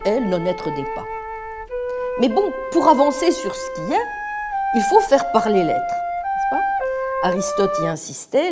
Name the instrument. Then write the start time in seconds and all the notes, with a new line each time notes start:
flute
0.00 A4
1.69 B4
2.28 C5
3.95 G#5
4.52 G5
5.12 F5
6.23 G5
6.80 C5
7.35 D5